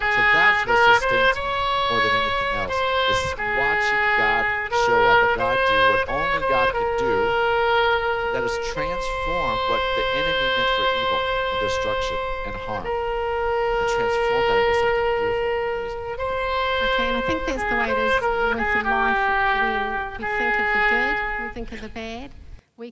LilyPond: \new Staff \with { instrumentName = "oboe" } { \time 4/4 \tempo 4 = 89 gis'4 ais'8 c''8 cis''2 | c''4 gis'2 ais'4 | c''4 cis''8 c''8 ais'2~ | ais'4 c''2.~ |
c''2. ais'4~ | ais'1 | c''2 gis'8 c''8 ais'8 gis'8 | g'2 gis'2 | }